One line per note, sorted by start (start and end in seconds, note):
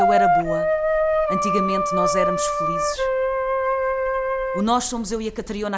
0.00 0.42 F5
0.43 1.26 D#5
1.26 2.95 D5
2.97 4.66 C5